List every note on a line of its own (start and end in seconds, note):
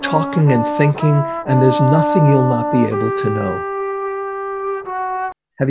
0.00 0.44 C#4
0.44 0.93 D4
0.98 1.46 E4
1.46 2.91 D4
2.91 4.85 G4
4.85 5.32 F#4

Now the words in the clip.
talking and thinking, and there's nothing you'll not be able to know. Have